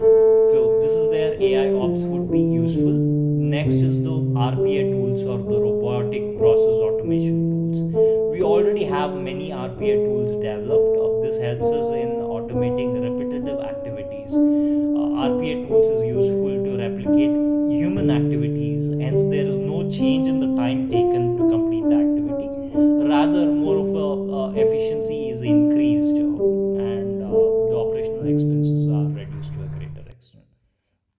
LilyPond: \new Staff \with { instrumentName = "tuba" } { \time 4/4 \tempo 4 = 66 a4. g8 f8 e8 d4 | c4 g4 gis4 a8. e16~ | e8. a8 gis8 fis4 gis4 a16~ | a8. ais4 b4 cis'4 d'16~ |
d'8. b8 a8 g4 d'4 d16~ | d4 g4 c'4 f'8 e'8 | d'8 cis'8 d'4 g4 a4 | d'4 g4 a4 d4 | }